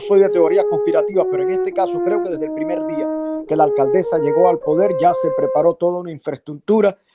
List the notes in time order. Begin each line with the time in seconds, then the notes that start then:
0.00 G#4
1.12 F#4
1.70 F4
2.31 D#4
3.47 G#4
4.02 A#4
4.61 C5